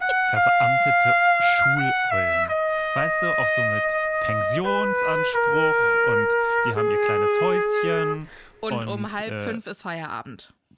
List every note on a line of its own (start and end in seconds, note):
0.00 0.35 F#5
0.35 1.77 F5
1.77 2.11 F#5
2.11 2.46 E5
2.48 4.62 D#5
4.64 5.33 B4
5.33 6.76 A#4
6.76 8.19 G#4